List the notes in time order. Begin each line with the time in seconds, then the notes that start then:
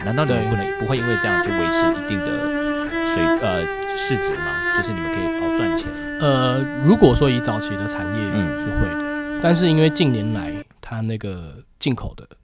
0.00 G4
0.99 F4
1.48 E4
1.92 D4
2.90 E4
3.37 G4
4.35 F4
4.83 E4
5.81 D4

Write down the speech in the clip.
难道你们不能不会因为这样就维持一定的水呃市值吗？就是你们可以哦赚钱？呃，如果说以早期的产业嗯是会的，但是因为近年来它那个进口的